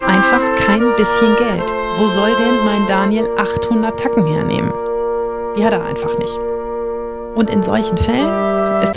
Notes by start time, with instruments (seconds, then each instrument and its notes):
0.00 bassoon C4, clarinet E4, oboe G4, flute C5
0.41 oboe A4
0.76 bassoon A#3, clarinet F4, oboe A#4, flute D5
1.56 bassoon A3, flute C5, oboe C5
3.09 bassoon A#3, oboe A#4, flute D5
7.43 bassoon A3
8.16 bassoon G3, clarinet G4, flute E5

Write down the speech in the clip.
einfach kein bisschen Geld. Wo soll denn mein Daniel 800 Tacken hernehmen? Die hat er einfach nicht. Und in solchen Fällen ist